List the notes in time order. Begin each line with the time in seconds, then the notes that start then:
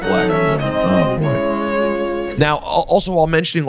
0.00 F#3 D#4 A4 F#5
0.28 C#4 E5
0.59 G#3 C4 D#4 D#5
0.88 E4
1.06 F#4
1.16 C#3 G#3 E4
1.23 C#5
1.78 F4